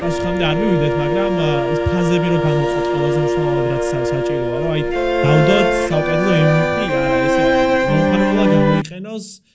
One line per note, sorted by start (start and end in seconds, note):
0.00 4.92 A#3
0.00 6.90 F4
0.00 4.93 A#4
0.00 4.90 D5
4.90 5.90 A3
4.90 5.90 C5
4.90 5.88 F5
5.90 6.88 B3
5.90 6.88 D5
5.90 8.82 G5
6.88 7.86 C4
6.88 7.86 E4
6.88 8.35 C5
7.86 8.82 G3
7.86 8.82 D4
8.35 8.82 B4